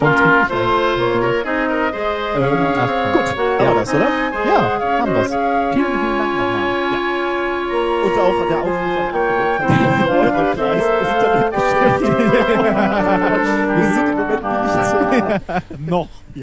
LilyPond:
<<
  \new Staff \with { instrumentName = "flute" } { \time 4/4 \tempo 4 = 125 ais'4 c''4 cis''4 dis''4~ | dis''4 f''2 fis''8 ais''8 | gis''4. fis''8 f''8 dis''8 f''4 | gis''1 |
ais''2 gis''4 g''4~ | g''4 f''4 e''4 f''4 | g''4 e''2 d''8 c''8 | ais'4 a'4 g'2 | }
  \new Staff \with { instrumentName = "oboe" } { \time 4/4 f'4 c''4. ais'8 gis'8 ais'8 | c''4 cis''2. | dis''4 c''4 cis''8 c''8 cis''4~ | cis''1~ |
cis''2 c''4 cis''4 | c''4. b'8 c''2 | d''4 c''4. b'8 a'4~ | a'8 g'4 fis'8 d'2 | }
  \new Staff \with { instrumentName = "clarinet" } { \time 4/4 cis'4 f'2 dis'4 | gis'2. fis'8 f'8 | dis'4 gis'4. fis'8 gis'4 | f'1~ |
f'1 | e'4 f'8 g'8 a'2 | g'2 c'4 d'4~ | d'4.~ d'16 c'16 ais2 | }
  \new Staff \with { instrumentName = "bassoon" } { \time 4/4 ais4 a4 ais4 c'4 | gis4 cis'4 c'4 ais4 | c'4 gis4 cis'2~ | cis'1 |
ais2 f4 ais4 | c'4 d'4 c'8 ais8 a4 | b4 c'8 b8 a8 g8 fis4 | g4 d4 g,2 | }
>>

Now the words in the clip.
Warum trinke ich eigentlich kein Bier? Ähm. Ach, komm. gut, haben Ja. wir das, oder? Ja, haben wir's. Vielen, vielen Dank nochmal. Und auch der Aufruf an andere, falls ihr für eure kleinen Internetgeschäfte machen wollt. Wir sind im Moment billig zu haben. noch.